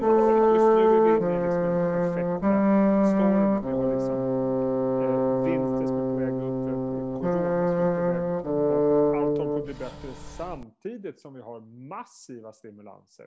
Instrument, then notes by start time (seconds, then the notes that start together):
bassoon
0.00 A3
1.19 F3
2.41 G3
3.62 C3
7.22 F3
8.43 D3